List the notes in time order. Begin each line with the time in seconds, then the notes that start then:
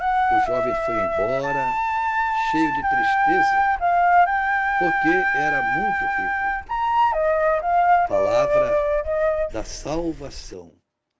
0.00 F#5
0.45 E5
1.42 A5
2.82 G5
3.80 F5
4.26 G5
6.68 A#5
7.12 D#5
7.61 F5
8.09 D5
9.04 D#5